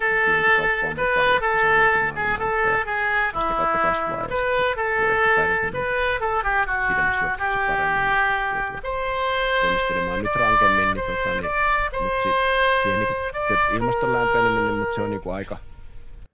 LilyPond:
\new Staff \with { instrumentName = "oboe" } { \time 4/4 \tempo 4 = 126 a'2 b'4 a'4~ | a'8 gis'8 a'4 gis'4 e'4~ | e'4 b'4 a'2 | b'4 a'8 g'8 fis'4. g'8~ |
g'2~ g'8 c''4.~ | c''4. d''4. c''4 | d''4 c''2. | d''4 ais'2. | }